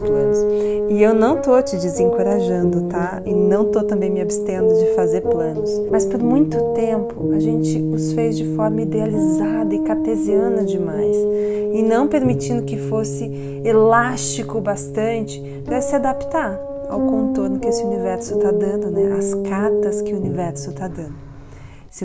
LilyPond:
\new Staff \with { instrumentName = "tuba" } { \time 4/4 \tempo 4 = 92 gis2 cis'4 ais4 | f8 fis8 gis2 a4 | ais8 gis8 g8 dis8 ais4 dis4~ | dis2 dis'4.~ dis'16 g16~ |
g8. gis2 cis4~ cis16~ | cis1 | cis'2 c'4 ais4 | gis4 g4 gis4 cis4 | }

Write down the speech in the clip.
planos. E eu não tô te desencorajando, tá? E não tô também me abstendo de fazer planos. Mas por muito tempo a gente os fez de forma idealizada e cartesiana demais, e não permitindo que fosse elástico bastante para se adaptar ao contorno que esse universo está dando, né? As cartas que o universo está dando. Se